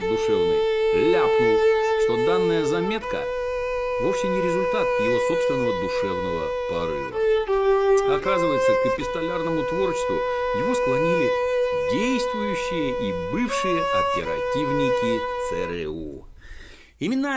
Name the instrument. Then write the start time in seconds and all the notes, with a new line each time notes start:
violin
0.00 A4
3.01 B4
7.11 A4
7.47 G4
8.23 C5
9.00 B4
13.48 C#5
14.24 B4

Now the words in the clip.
душевной ляпнул, что данная заметка вовсе не результат его собственного душевного порыва. Оказывается, к эпистолярному творчеству его склонили действующие и бывшие оперативники ЦРУ. Именно